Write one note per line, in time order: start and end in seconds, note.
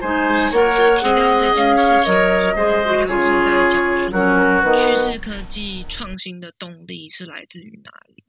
0.00 0.51 G#3
0.00 0.53 D#4
0.00 0.51 C5
0.00 0.52 G#5
0.51 1.02 A#3
0.51 1.01 A#4
0.51 1.02 C#5
0.51 1.55 F#5
1.01 1.53 C4
1.01 2.03 G#4
1.01 1.76 D#5
1.53 2.04 C#4
1.53 2.04 F5
1.76 2.53 C#5
2.04 2.55 F#3
2.04 2.56 A#4
2.04 3.06 D#5
2.55 3.07 G#3
2.55 2.83 G#4
2.55 3.07 C5
2.85 3.09 F#4
3.07 4.10 C#3
3.07 4.11 F4
3.07 4.10 G#4
3.07 4.10 C#5
4.11 4.62 F#3
4.11 4.63 C#4
4.11 5.15 F#4
4.11 4.61 A#4
4.61 5.15 D#3
4.61 5.15 B3
4.61 5.12 B4